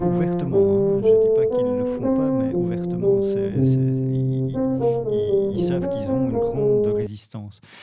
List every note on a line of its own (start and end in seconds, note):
0.00 0.50 F3
0.52 1.02 G3
1.02 1.50 A3
1.50 2.01 B3
2.02 2.52 C4
2.52 3.01 F3
3.01 3.51 G3
3.55 4.54 C3
4.54 4.79 C4
4.79 5.04 A#3
5.04 5.28 G#3
5.28 5.53 G3
5.56 5.81 F3
5.81 6.06 C#4
6.06 6.31 C4
6.32 6.55 A#3
6.55 7.05 G#3